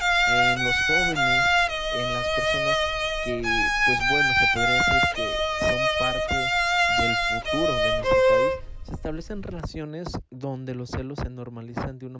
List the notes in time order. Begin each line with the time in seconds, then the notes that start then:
0.00 F5
0.56 F#5
1.15 F5
1.68 D#5
3.43 G#5
3.99 G5
4.56 F5
5.15 D#5
6.27 F5
7.45 D#5
8.03 C5